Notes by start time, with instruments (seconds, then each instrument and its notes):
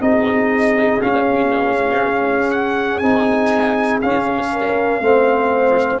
0.00 tuba C4, trombone D#4, horn G#4, trumpet D#5
1.02 tuba C#4, trombone C#4, trumpet F5
2.50 trumpet F#5
2.98 tuba C4, trombone D#4, trumpet G#5
4.01 tuba C#4, trombone C#4, trumpet F5
4.52 horn A#4
5.00 tuba A3, trombone C4, horn C5